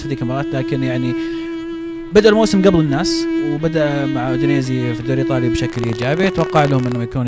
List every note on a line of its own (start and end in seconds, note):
0.00 2.14 E4
2.16 2.87 D#4
2.87 3.58 E4
3.60 4.26 D#4
4.26 4.62 E4
4.65 5.01 D#4
5.03 5.73 E4
5.73 7.16 F#4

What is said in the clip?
في ذيك المباراة لكن يعني بدأ الموسم قبل الناس وبدأ مع أودينيزي في الدوري الإيطالي بشكل إيجابي. أتوقع لهم إنهم يكون